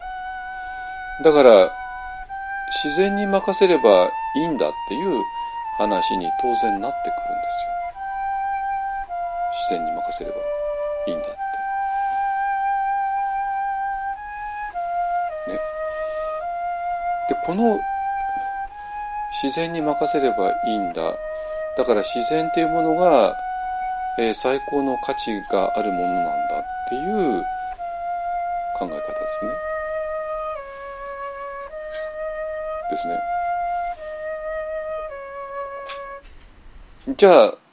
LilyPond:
\new Staff \with { instrumentName = "flute" } { \time 4/4 \tempo 4 = 53 fis''2 g''4 a''4 | ais''4 a''8 g''8 f''4 g''4 | f''4 d''4 g''2~ | g''8 gis''8 f''8 dis''4 f''4 g''8~ |
g''8 gis''4 f''4 dis''4 f''8~ | f''8 fis''4 gis''4 f''4 fis''8~ | fis''8 f''4 dis''4. cis''4 | dis''4 f''4 dis''4 cis''4 | }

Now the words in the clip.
だから自然に任せればいいんだっていう話に当然なってくるんですよ。自然に任せればいいんだって。ね。でこの自然に任せればいいんだだから自然っていうものが、えー最高の価値があるものなんだっていう考え方ですね。ですね。じゃあ